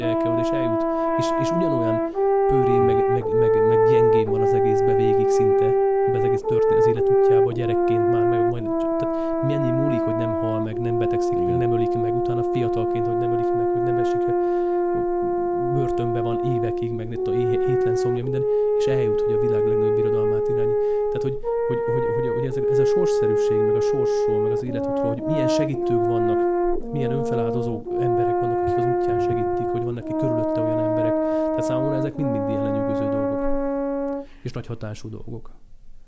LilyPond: \new Staff \with { instrumentName = "horn" } { \time 4/4 \tempo 4 = 56 e'2 g'4 a'4 | g'2 a'8 g'8 f'4 | e'2 f'2~ | f'1 |
fis'4 gis'2. | ais'4 gis'2 cis'8 dis'8 | f'4 ais4 f'2 | dis'2 cis'2 | }